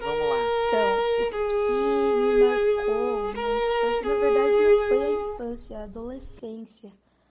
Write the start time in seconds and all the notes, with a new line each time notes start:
0.00 A#4
1.31 G#4
3.35 A#4
4.03 G#4